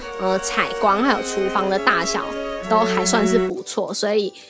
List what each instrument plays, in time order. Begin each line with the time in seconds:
0.00 cello A#3, viola A#4, violin C#5 F#5
0.88 cello C4, viola G#4, violin D#5
1.72 cello C#4, violin C#5 E5
2.20 violin D#5
2.62 cello F#3, viola A4, violin E5
3.07 viola F#4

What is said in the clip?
呃，采光还有厨房的大小都还算是不错，所以